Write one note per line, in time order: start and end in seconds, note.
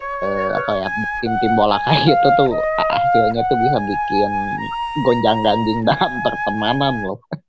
0.00 0.82 C#5
0.82 1.23 G#5
1.24 1.65 F#5
1.70 2.06 G#5
2.06 2.48 F5
2.50 2.91 D#5
2.91 3.33 F5
3.35 3.75 F#5
3.75 4.57 G#5
4.57 5.82 A#5
5.84 7.09 G#5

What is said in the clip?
eh, apa ya tim-tim bola kayak gitu tuh hasilnya tuh bisa bikin gonjang ganjing dalam pertemanan loh.